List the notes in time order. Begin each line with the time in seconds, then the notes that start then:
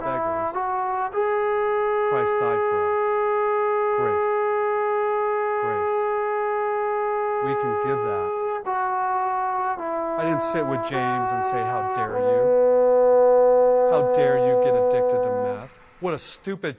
0.00 E4
0.53 F#4
1.12 G#4
8.65 F#4
9.78 E4
10.93 F#4
12.12 B3